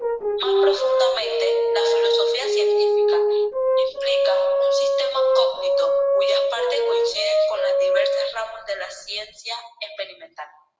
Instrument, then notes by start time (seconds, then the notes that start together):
horn
0.00 A#4
0.21 G#4
0.41 G4
0.78 C5
1.21 A#4
2.40 G#4
3.52 C5
3.94 C#5
5.14 C5
5.54 C#5
6.56 B4
6.74 A#4
7.15 D#5
7.54 C#5